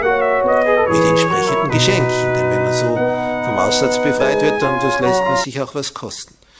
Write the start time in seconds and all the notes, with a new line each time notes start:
0.00 A#3 F#4 F#5
0.07 C#5
0.21 E5
0.43 B3 D#5
0.65 G#4 B4
0.76 A4
0.86 E3 G#4 C#5
1.29 F#3 F#4 A#4
1.46 E4
1.67 B2 D#4 F#4 B4
2.95 B3 B4 F#5
4.19 G#3 G#5
4.61 C#4 F4 C#5
5.01 F#3 F#4 A#5
5.24 F4